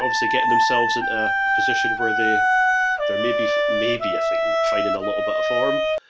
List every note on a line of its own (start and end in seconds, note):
0.00 1.00 A5
1.00 1.98 G5
1.98 2.98 F#5
2.99 3.99 D5
3.99 4.99 E5
5.00 5.98 D#5